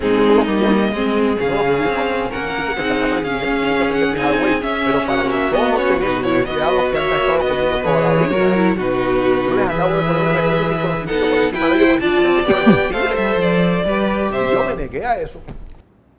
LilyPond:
<<
  \new Staff \with { instrumentName = "violin" } { \time 4/4 \tempo 4 = 130 gis'4 dis''2 f''4~ | f''4 fis''2 f''4~ | f''8 fis''8 gis''4 e''4 fis''8 e''8 | dis''8 cis''8 b'8 cis''8 dis''4 e''4 |
dis''4 cis''2 b'4~ | b'4 e''2. | fis''4 g''4 a''4 g''4 | f''8 e''8 d''2 e''4 | }
  \new Staff \with { instrumentName = "violin" } { \time 4/4 dis'2 gis'2~ | gis'4 ais'4 gis'2~ | gis'2. fis'4~ | fis'2 b'4 cis''4 |
b'2 ais'4 fis'4~ | fis'4 b'2. | a'4 b'8 c''8 d''2 | c''2 b'4 c''4 | }
  \new Staff \with { instrumentName = "viola" } { \time 4/4 c'4 ais4 c'4 cis'4~ | cis'2 dis'4 cis'4~ | cis'4 dis'4 cis'2 | b8 cis'8 dis'8 e'8 fis'2~ |
fis'4 gis'4 fis'8 e'8 dis'4~ | dis'4 gis'2. | dis'4 e'4 f'4 g'4 | a'2 g'2 | }
  \new Staff \with { instrumentName = "cello" } { \time 4/4 gis4 g4 gis4 cis4 | c'4 ais4 c'4 cis'4~ | cis'4 c'4 cis'4 ais4 | b4 b,4 b4 ais4 |
b4 e4 fis4 b,4~ | b,4 e2. | b4 e'4 d'8 c'8 b4 | a8 g8 f4 g4 c4 | }
>>